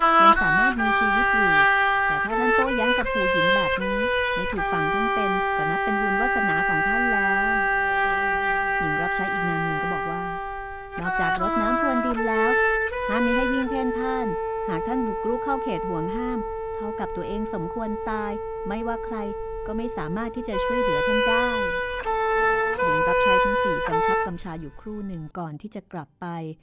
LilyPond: \new Staff \with { instrumentName = "oboe" } { \time 4/4 \tempo 4 = 79 e'8 fis'8 g'2 a'8 b'8 | c''4 b'4 g'2~ | g'1~ | g'2~ g'8 fis'8 e'4 |
a'4 b'4 a'2~ | a'1~ | a'2. b'4~ | b'4 a'4 b'4. a'8 | }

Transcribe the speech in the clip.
ยังสามารถมีชีวิตอยู่แต่ถ้าท่านโต้แย้งกับผู้หญินแบบนี้ไม่ถูกฝังทั้งเป็น ก็นับเป็นบุญวาสนาของท่านแล้วหญิงรับใช้อีกนางหนึ่งก็บอกว่านอกจากรดน้ำพรวนดินแล้วห้ามมีให้วิ่งเพ่นพ่านหากท่านบุกรุกเข้าเขตห่วงห้ามเท่ากับตัวเองสมควรตายไม่ว่าใครก็ไม่สามารถที่จะช่วยเหลือท่านได้หญิงรับใช้ทั้งสี่กำชับกำชาอยู่ครู่หนึ่งก่อนที่จะกลับไป